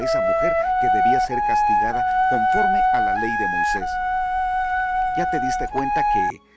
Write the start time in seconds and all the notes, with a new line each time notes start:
0.00 E5
0.63 F#5
1.29 G#5
1.91 F#5
3.15 G#5
3.79 F#5
5.70 G#5